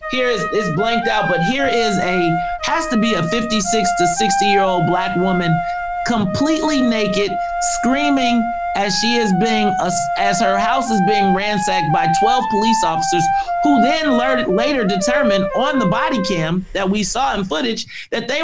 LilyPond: \new Staff \with { instrumentName = "flute" } { \time 4/4 \tempo 4 = 116 dis''4. f''8 g''4 f''4~ | f''4 dis''2 f''4 | g''4 f''2. | dis''2 f''2~ |
f''4 gis''4 fis''4 f''4~ | f''4 g''4 gis''4 g''4 | a''4 g''4 f''4 dis''4 | d''8 dis''16 f''16 d''4 c''2 | }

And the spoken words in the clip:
Here is it's blanked out, but here is a has to be a 56 to 60 year old black woman completely naked, screaming as she is being as her house is being ransacked by 12 police officers who then later determined on the body cam that we saw in footage that they